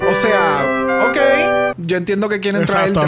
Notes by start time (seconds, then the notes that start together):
0.00 G3 G4 B4 D5
0.56 C4 C5 E5
0.87 F5
1.16 B3 D5 G5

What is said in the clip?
O sea, ok, yo entiendo que quieren traer Exacto.